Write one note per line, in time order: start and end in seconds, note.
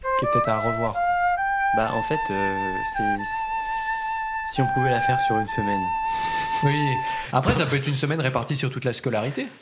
0.03 0.22 C5
0.22 0.44 D5
0.44 0.89 E5
0.93 1.36 F5
1.36 1.82 G5
1.83 2.94 A5
2.94 3.17 G5
3.17 4.53 A5
4.55 5.45 G5
5.47 7.26 A5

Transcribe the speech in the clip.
qui est peut-être à revoir. Bah, en fait, euh, c'est. Si on pouvait la faire sur une semaine, Oui. Après, ça peut être une semaine répartie sur toute la scolarité.